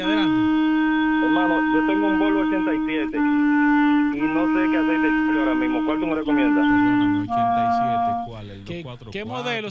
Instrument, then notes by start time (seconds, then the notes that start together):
clarinet
0.00 D#4
3.11 D4
4.16 D#4
6.24 D4
7.26 A#3